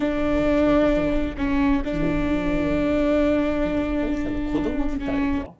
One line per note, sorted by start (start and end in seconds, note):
0.00 1.35 D4
1.37 1.82 C#4
1.84 4.98 D4
4.98 5.44 C#4